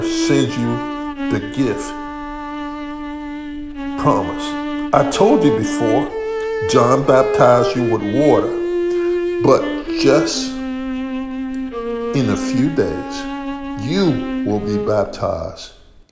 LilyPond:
\new Staff \with { instrumentName = "viola" } { \time 4/4 \tempo 4 = 128 e'4 d'4. cis'8 d'4~ | d'1 | cis'4 d'4. cis'8 a4 | d'4 a'2 gis'4 |
g'8 f'8 dis'4 f'2~ | f'8 d'8 e'4 c'2~ | c'4 ais4 c'4 cis'4~ | cis'2 c'4 gis4 | }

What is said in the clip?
sends you the gift promise. I told you before, John baptized you with water, but just in a few days, you will be baptized